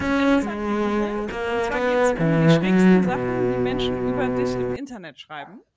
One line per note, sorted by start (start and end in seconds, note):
0.00 0.42 C#4
0.42 1.28 G#3
1.31 1.72 A#3
1.72 2.15 B3
2.18 2.61 E3
2.61 3.04 F#3
3.05 4.76 B2